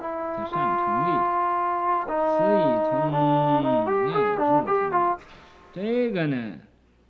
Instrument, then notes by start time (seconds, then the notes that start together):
trombone
0.00 E4
0.51 F4
2.08 D#4
3.11 D4
3.63 D#4
3.86 G4
4.13 G#4
4.37 D4
4.66 G4
4.92 F4